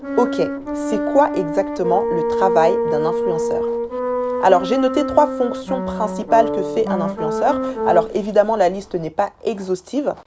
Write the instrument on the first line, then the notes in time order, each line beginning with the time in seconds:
bassoon
0.00 C#4
0.64 D4
1.81 A#3
3.88 B3
4.46 C4
5.66 F#3
6.26 D3
6.84 G3
7.16 A3
7.45 C4
7.73 A3